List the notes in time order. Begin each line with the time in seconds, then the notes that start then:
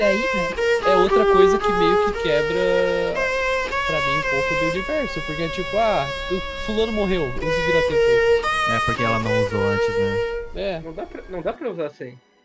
0.00 C5
0.57 A#4
0.81 G#4
1.09 G4
1.60 G#4
2.14 A#4
3.15 C5
3.71 C#5
4.23 C5
4.75 C#5
7.41 B4
7.91 A#4
8.43 D#5
8.97 C#5
9.25 B4
9.50 A#4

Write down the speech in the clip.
aí, né? é outra coisa que meio que quebra pra mim um pouco do universo, porque é tipo, ah, tu- fulano morreu, usa o vira-tempo aí. É porque ela não usou antes, né? É, Não dá, pra, não dá pra usar assim.